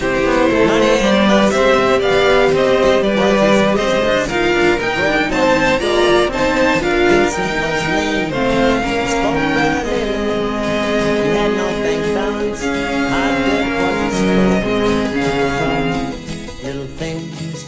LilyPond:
<<
  \new Staff \with { instrumentName = "violin" } { \time 4/4 \tempo 4 = 119 c''2 d''4 e''4 | f''4 dis''4 d''4. dis''8~ | dis''8 f''4 g''4 a''4 ais''8~ | ais''8 a''4 f''4 g''4.~ |
g''8 f''2 g''4 dis''8~ | dis''1~ | dis''4 f''2. | dis''2 f''2 | }
  \new Staff \with { instrumentName = "violin" } { \time 4/4 g'4 a'8 c''4 b'8 c''4 | d''4 c''4 b'4. c''8~ | c''8 ais'2 c''4 d''8~ | d''8 c''4 ais'2~ ais'8~ |
ais'8 c''4 ais'2 gis'8~ | gis'1~ | gis'2. ais'4~ | ais'4 gis'2. | }
  \new Staff \with { instrumentName = "viola" } { \time 4/4 e'2 g'2~ | g'1~ | g'8 f'4 dis'2 f'8~ | f'8 dis'4 f'4 dis'4.~ |
dis'8 c'4 cis'2 c'8~ | c'1~ | c'4 cis'2.~ | cis'4 c'4 cis'4 c'4 | }
  \new Staff \with { instrumentName = "cello" } { \time 4/4 c'8 b8 a4 g4 c'4 | b4 c'4 g4. c'8 | d'8 dis'8 d'8 dis'8 d'8 c'4 ais8~ | ais8 c'4 d'4 dis'4.~ |
dis'8 a4 ais4 dis4 gis8~ | gis1~ | gis4 cis'4 c'4 ais8 gis8 | fis4 gis4 cis2 | }
>>